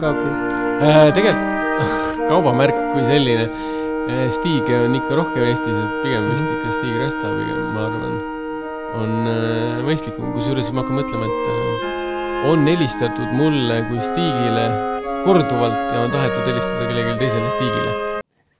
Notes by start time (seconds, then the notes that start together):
0.00 A#2 D4 F4 A#4
1.06 G3 D#4 G4 D#5
1.59 D#3
2.15 A#3 A#4 F5
2.69 D4
3.21 D#3 D#4 G5
8.60 D#4
10.19 D4
10.72 C4 C5
11.24 A#3
11.78 G#3 F4 G#5
12.87 D#4 D#5
13.93 C4 G#4 F#5
15.02 C#4 C#5 F5
16.08 F#3 A#4 D#5
17.16 G#3 G#4 C5